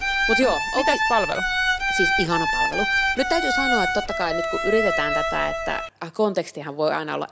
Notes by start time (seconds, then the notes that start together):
0.00 G5
0.43 A5
1.35 F#5
1.79 G5
2.29 A5
2.72 G5
3.16 F#5
4.07 E5